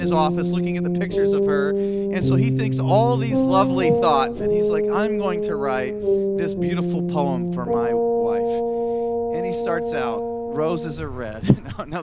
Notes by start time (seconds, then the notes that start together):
0.00 F3
1.11 G3
2.21 C3
3.30 C4
3.80 A#3
4.38 G#3
6.02 G3
6.56 F3
7.66 A#3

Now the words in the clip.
his office looking at the pictures of her. And so he thinks all these lovely thoughts, and he's like, I'm going to write this beautiful poem for my wife. And he starts out, Roses are red. no, no,